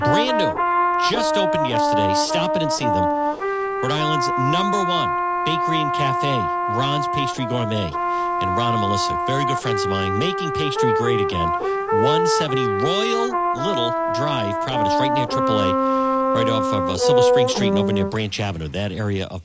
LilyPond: \new Staff \with { instrumentName = "trombone" } { \time 4/4 \tempo 4 = 106 d'8 dis'8 f'4 dis'4 d'4 | dis'4 d'4 g'4 f'4~ | f'1~ | f'4 e'4 f'2~ |
f'4 g'2 a'8 g'8 | f'8 g'8 a'4 g'4. f'8 | e'2 d'4 c'4~ | c'2 b4 g4 | }